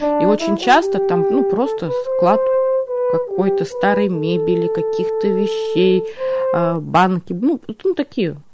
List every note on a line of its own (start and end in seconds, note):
0.00 0.39 D4
0.39 0.59 E4
0.61 0.79 F#4
0.79 1.61 G4
1.62 1.82 A4
1.86 2.04 B4
2.04 2.86 C5
2.86 3.27 B4
3.27 3.68 G4
3.70 4.11 B4
4.11 6.16 A4
6.16 6.76 C5